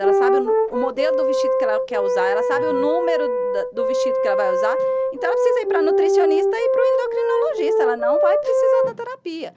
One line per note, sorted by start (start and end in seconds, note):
0.01 0.45 G4
0.45 0.68 A4
0.71 0.95 B4
0.97 1.90 C5
1.90 3.75 B4
3.75 5.15 C5
5.16 5.62 B4
5.62 6.56 G4
6.57 7.04 C5
7.04 7.50 A#4
7.51 7.98 A4
7.98 8.44 D5
8.44 8.90 C5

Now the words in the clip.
Ela sabe o, o modelo do vestido que ela quer usar. Ela sabe o número da- do vestido que ela vai usar. Então, ela precisa ir para nutricionista e para o endocrinologista. Ela não vai precisar da terapia.